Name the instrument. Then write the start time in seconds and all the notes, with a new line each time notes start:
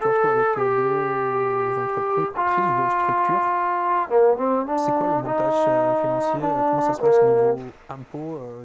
trombone
0.00 A4
0.57 G4
2.36 F4
4.09 A#3
4.37 C4
4.65 D4
5.25 D#4
6.40 D4
6.99 A#3